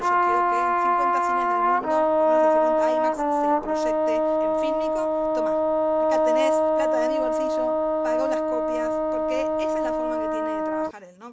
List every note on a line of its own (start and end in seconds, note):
0.00 1.82 F4
1.82 3.16 D#4
3.16 3.62 D4
3.64 10.91 D#4